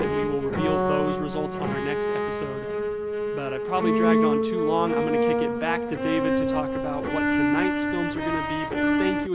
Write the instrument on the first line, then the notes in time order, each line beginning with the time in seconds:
double bass
0.00 G#3
0.56 F#3
1.65 G#3
3.80 A3
4.88 A#3
5.95 C4
7.07 D4
8.17 D#4
8.73 D4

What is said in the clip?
and we will reveal those results on our next episode but I've probably dragged on too long. I'm going to kick it back to David to talk about what tonight's films are going to be. But thank you